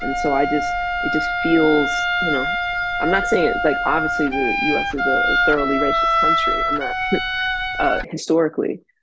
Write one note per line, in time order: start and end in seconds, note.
0.00 4.30 F5
4.30 4.92 G5
4.97 5.56 F5
5.56 6.80 E5
6.80 8.03 F#5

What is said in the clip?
And so I just it just feels, you know, I'm not saying it like obviously the U.S. is a, a thoroughly racist country. I'm not uh, historically,